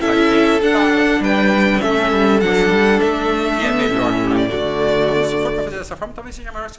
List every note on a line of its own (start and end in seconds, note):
0.00 0.61 C#4
0.00 0.60 E4
0.00 1.21 A4
0.00 0.60 E5
0.61 1.19 D4
0.61 1.80 D4
0.61 1.22 F#5
1.19 1.79 G3
1.19 1.81 B4
1.19 1.80 G5
1.80 2.11 A3
1.80 2.40 C#4
1.80 4.20 A4
1.80 2.40 E5
2.11 2.41 G3
2.40 2.69 F#3
2.40 3.61 D4
2.40 3.00 F#5
2.69 3.00 G3
3.00 3.89 A3
3.00 4.35 E5
3.61 3.89 B3
3.89 4.49 A2
3.89 4.49 C#4
4.20 4.49 G4
4.36 5.71 D5
4.49 5.73 D3
4.49 5.69 A3
4.49 5.69 F#4